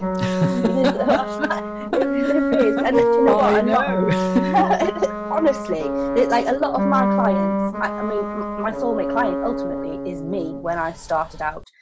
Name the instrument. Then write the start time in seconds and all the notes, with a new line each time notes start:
bassoon
0.00 F#3
0.95 G#3
1.91 C#4
2.92 A#3
3.36 G#3
3.85 F#3
4.79 G#3
5.78 C#3
6.76 G3
7.72 G#3
8.70 C#3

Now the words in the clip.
there's a lot of, there is, and you know what? know. Lot, honestly, it, like a lot of my clients. I, I mean, my soulmate client ultimately is me. When I started out,